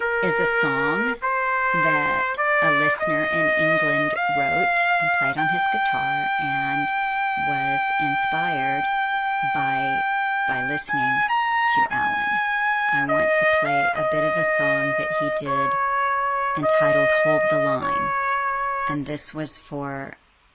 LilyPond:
\new Staff \with { instrumentName = "trumpet" } { \time 4/4 \tempo 4 = 101 ais'2 c''2 | d''4 dis''2 f''4~ | f''4 g''2.~ | g''1~ |
g''2~ g''16 gis''8. ais''4 | gis''2 dis''4 f''8 dis''8~ | dis''2 cis''2 | dis''2 cis''2 | }